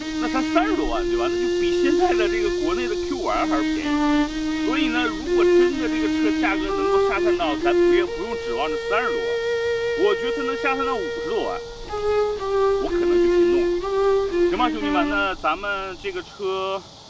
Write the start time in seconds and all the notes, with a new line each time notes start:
0.00 D#4
0.94 F4
3.34 D#4
3.83 D4
4.29 D#4
5.26 F4
5.72 D#4
6.67 G4
7.15 F4
7.41 D#4
7.61 F4
8.07 A#4
11.89 G#4
12.39 G4
12.89 F4
13.81 G4
14.31 F4
14.55 D#4
14.79 D4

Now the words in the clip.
那才三十多万，对吧？那就比现在的这个国内的 Q5L 还是便宜。所以呢，如果真的这个车价格能够下探到，咱不也不用指望着三十多万，我觉得它能下探到五十多万，我可能就心动了，行吧，兄弟们，那咱们这个车